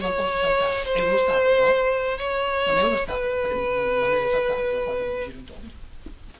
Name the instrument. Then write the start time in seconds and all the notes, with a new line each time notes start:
violin
0.00 C#5
0.84 C5
2.17 C#5
3.07 B4